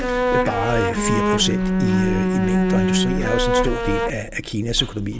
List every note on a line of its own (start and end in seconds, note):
0.00 0.45 B3
0.48 0.93 A#3
0.94 1.39 G#3
1.39 3.21 F#3
3.23 3.66 B3
3.66 4.10 A#3